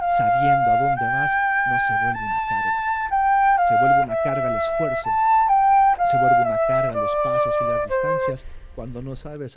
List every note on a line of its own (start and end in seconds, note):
0.00 0.95 F5
0.95 2.13 G5
2.13 3.08 A5
3.10 3.57 G5
3.57 4.05 F5
4.08 5.03 E5
5.03 5.48 A5
5.48 5.95 G5
5.98 6.44 F5
6.44 6.92 E5
6.93 7.88 D5
7.88 8.36 C5